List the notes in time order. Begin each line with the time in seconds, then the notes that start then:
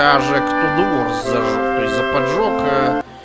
0.00 B3 D4 D5 G5
1.22 C4 G4 C5 E5
1.52 F5
1.80 E5
2.13 B3
2.42 A3 C4 F5
2.74 D4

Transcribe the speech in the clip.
аже кто двор зажег, то есть за поджог э,